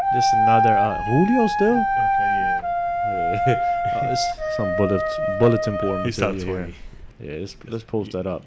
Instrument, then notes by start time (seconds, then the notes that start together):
flute
0.00 G5
0.87 G#5
1.74 G5
2.61 F5
4.37 D#5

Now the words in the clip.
Just another uh, Julio still? Okay, yeah. Yeah. oh, it's some bullet, bulletin board He's top material 20. here. Yeah, let's, let's post that up.